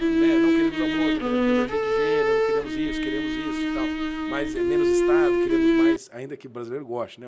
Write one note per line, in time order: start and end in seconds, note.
0.00 0.71 E4
0.71 1.19 D#4
1.20 1.68 B3
1.68 2.63 A4
2.64 4.54 D#4
4.55 5.49 F4
5.49 5.96 E4